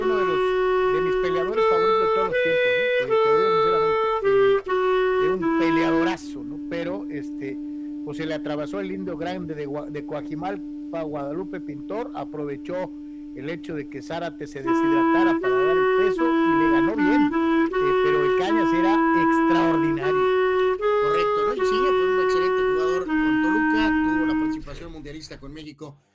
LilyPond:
\new Staff \with { instrumentName = "clarinet" } { \time 4/4 \tempo 4 = 78 fis'2 a'4 b'4 | a'4. g'8 fis'4 e'4 | d'1~ | d'1~ |
d'2. e'4 | fis'4 e'4 d'8 e'8 fis'4 | e'2 fis'4 gis'4 | fis'2 dis'2 | }